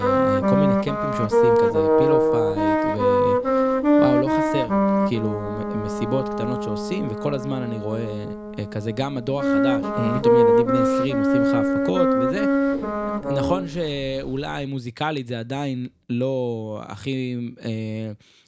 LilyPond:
\new Staff \with { instrumentName = "bassoon" } { \time 4/4 \tempo 4 = 141 c'4 g4 gis4 ais4 | dis2 dis'4 b4 | c'4 d'4 dis'4 g4 | gis1~ |
gis1~ | gis2 cis'4 gis4 | ais4 c'4 cis'2 | c'4 cis'4 gis4 cis4 | }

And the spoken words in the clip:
וכל מיני קמפים שעושים כזה Pillow Fight ו... וואו, לא חסר, כאילו, מסיבות קטנות שעושים, וכל הזמן אני רואה אה, כזה גם הדור החדש, mm-hmm. פתאום ילדים בני 20 עושים לך הפקות וזה. נכון שאולי מוזיקלית זה עדיין לא הכי אה,